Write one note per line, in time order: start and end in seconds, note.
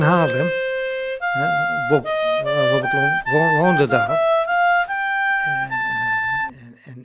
0.00 1.20 C5
1.20 2.01 F5
2.04 2.44 D#5
2.44 2.82 D5
2.82 3.22 G5
3.24 3.62 A5
3.62 3.83 G5
3.88 4.07 F5
4.07 4.45 E5
4.45 4.86 F5
4.87 5.68 G5
5.69 6.50 A5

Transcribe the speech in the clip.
Haarlem. Bob uh, Robert Long woonde daar. En, uh, en,